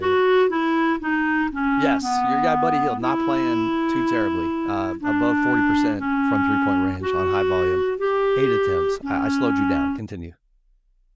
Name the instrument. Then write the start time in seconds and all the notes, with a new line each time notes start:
clarinet
0.00 F#4
0.50 E4
1.00 D#4
1.52 C#4
2.01 B3
3.00 E4
5.00 D4
5.97 C#4
7.00 F#4
7.98 G4
9.02 C#4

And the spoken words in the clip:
It... Yes, your guy Buddy Hield not playing too terribly. Uh, above forty percent from three point range on high volume, eight attempts. I, I slowed you down. Continue.